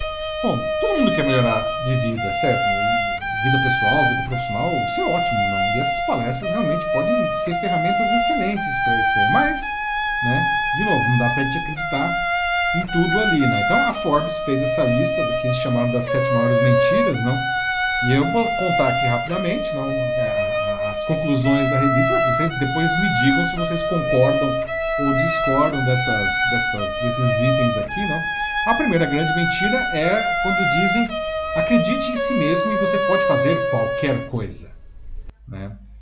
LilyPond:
\new Staff \with { instrumentName = "violin" } { \time 4/4 \tempo 4 = 56 dis''2 f''4 g''4 | f''2 dis''4 f''4 | g''4 gis''2 f''4 | fis''8 f''8 dis''2 cis''4 |
fis''4 f''4 dis''2 | e''4 fis''4 dis''4 e''4 | fis''4 dis''4 gis''4 fis''4 | f''4 dis''4 cis''2 | }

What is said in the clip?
Bom, todo mundo quer melhorar de vida, certo? E vida pessoal, vida profissional, isso é ótimo, não? E essas palestras realmente podem ser ferramentas excelentes para isso daí. Mas, né, de novo, não dá para te acreditar em tudo ali, né? Então a Forbes fez essa lista que eles chamaram das sete maiores mentiras, não? E eu vou contar aqui rapidamente, não, as conclusões da revista. Vocês depois me digam se vocês concordam ou discordam dessas, dessas, desses itens aqui, não? A primeira grande mentira é quando dizem acredite em si mesmo e você pode fazer qualquer coisa. Né?